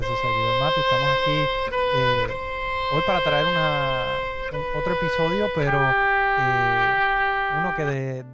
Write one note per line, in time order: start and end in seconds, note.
0.01 1.71 C5
1.71 2.27 B4
2.28 4.52 C5
4.52 5.65 B4
5.65 7.91 G4